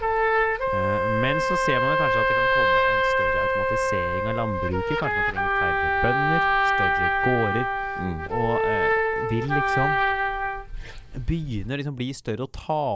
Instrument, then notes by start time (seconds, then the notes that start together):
oboe
0.00 A4
0.59 C5
4.72 A#4
5.02 G#4
5.35 G4
8.29 A4
9.48 G4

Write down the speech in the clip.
Eh, men så ser man kanskje at det kan komme en større automatisering av landbruket. Kanskje man trenger færre bønder, større gårder, Mm. og eh, vil liksom Begynner liksom bli større og ta